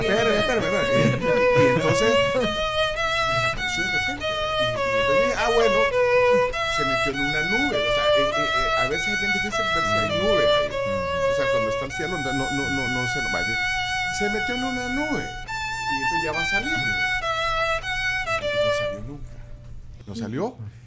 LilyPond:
\new Staff \with { instrumentName = "violin" } { \time 4/4 \tempo 4 = 101 dis''4 cis''4 b'4 cis''4 | dis''4 e''4 fis''4 dis''4 | cis''4 dis''8 cis''8 b'4 e''4 | fis''4 d''4 e''4 fis''4 |
e''4 d''4 cis''2 | fis''1~ | fis''2 a''4. g''8 | fis''4 e''4 fis''8. e''16 d''4 | }